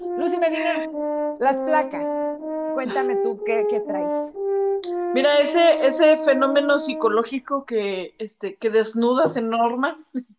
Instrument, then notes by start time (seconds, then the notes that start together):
horn
0.00 F4
0.46 D#4
0.91 D4
1.43 C4
1.90 D4
2.38 D#4
2.88 G4
3.37 G#4
3.84 D4
4.34 G4
4.82 F4
5.30 D#4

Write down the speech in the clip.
Lucy Medina, las placas, cuéntame tú, ¿qué, traes? Mira, ese, ese fenómeno psicológico que, este, que desnudas en Norma